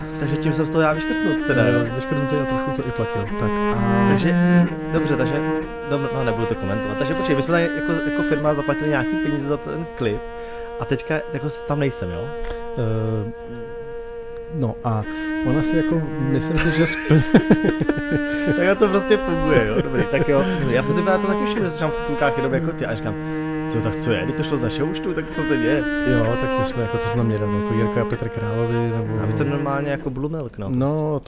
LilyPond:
\new Staff \with { instrumentName = "cello" } { \time 4/4 \tempo 4 = 64 dis4 dis'8 d'8 c'4 ais8 gis8 | g8 f8 dis4 ais4 c'4 | d'4 dis'4 ais2~ | ais1 |
dis'4 dis4 dis'4 d'4 | c'4 ais4 gis4 ais4 | dis2. dis'8 d'8 | c'8 ais8 gis4 ais4 dis4 | }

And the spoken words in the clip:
Takže tím jsem z toho já vyškrtnut teda, jo? Eh, vyškrtnutý a trošku to i platil, tak a... Takže, dobře, takže, no nebudu to komentovat, takže počkej, my jsme tady jako, jako firma zaplatili nějaký peníze za ten klip a teďka jako tam nejsem, jo? Uh, no a ona si jako, myslím si, že spl... Takhle to prostě funguje, jo, dobrý, tak jo. No, já jsem si to taky všiml, že jsem v titulkách jenom jako ty a říkám, to tak co je, když to šlo z našeho účtu, tak co se děje? Jo, tak my jsme jako, co jsme tam měli dát, jako Jirka a Petr Královi, nebo... Aby to normálně jako Blue Milk, no. No, prostě.